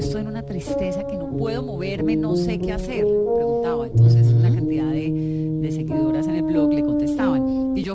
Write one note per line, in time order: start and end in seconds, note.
0.00 0.65 C#3
0.66 1.30 C#4
1.30 1.96 C#3
1.97 2.27 D#3
2.27 2.60 F3
2.60 2.93 F#3
2.94 3.25 G#3
3.25 3.91 A#3
3.93 4.58 A#2
4.58 5.88 D#3
5.90 6.53 D#4
6.53 7.17 D4
7.17 7.83 C4